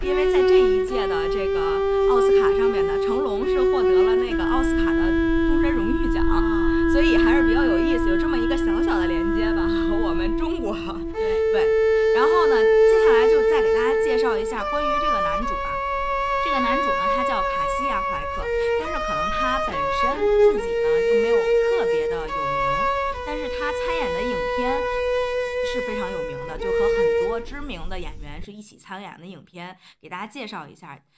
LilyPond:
\new Staff \with { instrumentName = "viola" } { \time 4/4 \tempo 4 = 70 fis'4 g'2. | fis'4 e'2.~ | e'1~ | e'4 a'2.~ |
a'4 d''4 cis''2~ | cis''4. ais'8 dis''4 cis''8 gis'8 | ais'2 cis''4 b'4~ | b'2. ais'4 | }